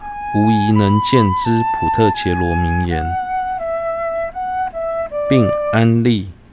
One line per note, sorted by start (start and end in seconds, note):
0.00 0.72 G#5
0.74 1.44 B5
1.44 2.14 A5
2.14 2.86 G#5
2.89 3.58 F#5
3.58 4.31 E5
4.33 4.69 F#5
4.72 5.08 E5
5.10 5.77 D5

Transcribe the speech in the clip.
无疑能见之普特伽罗名言，并安立